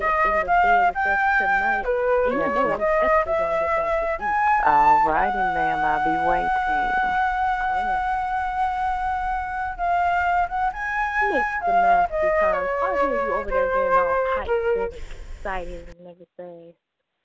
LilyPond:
\new Staff \with { instrumentName = "flute" } { \time 4/4 \tempo 4 = 129 dis''4 f''4 g''2 | b'4 cis''4 dis''4 e''4~ | e''4 gis''4 a''4 fis''4~ | fis''1~ |
fis''1~ | fis''4 f''4. fis''8 gis''4~ | gis''4 f''4 dis''4 cis''4~ | cis''4 c''2 ais'4 | }